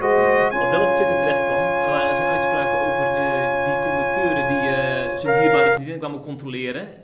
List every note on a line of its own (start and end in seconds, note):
0.00 0.52 G#3
0.00 0.53 F#4
0.00 0.52 C5
0.00 0.50 D#5
0.50 5.77 C#4
0.50 5.24 F4
0.50 5.77 C#5
0.50 5.24 G#5
5.24 5.77 A#4
5.24 5.77 F5